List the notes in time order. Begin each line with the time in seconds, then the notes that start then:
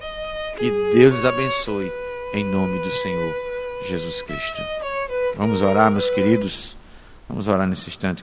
0.00 D#5
0.57 G#4
1.10 C#5
1.66 B4
4.28 E5
4.54 D#5
4.82 C#5
5.08 B4
5.41 A#4
5.94 B4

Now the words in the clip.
Que Deus nos abençoe em nome do Senhor Jesus Cristo. Vamos orar, meus queridos. Vamos orar nesse instante.